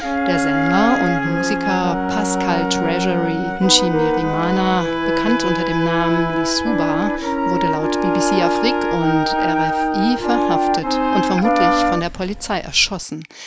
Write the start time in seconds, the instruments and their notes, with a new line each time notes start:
0.00 bassoon C#4, clarinet C#4, oboe G#4, flute F5
1.21 bassoon F3, flute G#5
1.80 bassoon F#3, oboe A#4, flute F#5
3.60 bassoon B3, clarinet D#4, oboe B4
3.90 bassoon A#3
4.20 bassoon G#3
4.78 bassoon E3, clarinet E4, flute G#5
5.98 bassoon E4
6.63 bassoon D4
7.19 bassoon C#4, oboe A#4, flute A#5
7.78 bassoon D4, clarinet F4, flute G#5
8.98 bassoon D#4, clarinet D#4, flute G5
10.17 bassoon D4, clarinet F4, flute G#5
10.51 flute G5
10.81 bassoon C4, clarinet D#4, oboe C5, flute G#5
11.39 bassoon B3, clarinet D4, oboe D5, flute F5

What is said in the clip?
Der Sänger und Musiker Pascal Treasury Nchimirimana, bekannt unter dem Namen Lisuba, wurde laut BBC Afrique und RFI verhaftet und vermutlich von der Polizei erschossen.